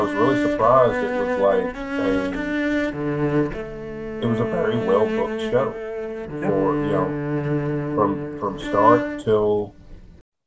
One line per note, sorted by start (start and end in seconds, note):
0.00 0.58 D4
0.62 1.74 B3
1.74 2.32 C#4
2.34 2.92 D4
2.92 3.50 D3
3.53 6.28 A3
6.28 8.61 D3
8.63 9.21 D4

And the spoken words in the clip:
was really surprised. It was like a, it was a very well booked show Yeah. for you know, from from start till